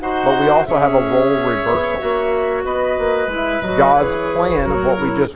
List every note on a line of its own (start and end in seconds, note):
0.00 0.66 D#4
0.00 0.66 F#4
0.00 0.68 C5
0.00 0.65 F#5
0.65 1.65 C#4
0.65 1.98 G#4
0.65 2.64 C#5
0.65 2.63 E5
1.65 1.98 B3
1.98 2.64 A#3
1.98 3.28 F#4
2.64 2.97 B3
2.64 4.62 B4
2.64 3.30 D#5
2.98 3.26 A#3
3.26 3.59 G#3
3.26 3.61 E4
3.35 3.61 E5
3.61 3.95 F#3
3.61 3.96 F#4
3.61 3.94 D#5
3.94 4.63 E3
3.94 4.60 G#4
3.94 5.26 C#5
4.60 5.27 F#3
4.60 4.93 F#4
4.60 5.27 A#4
4.97 5.27 E4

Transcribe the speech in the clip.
but we also have a role reversal. God's plan of what we just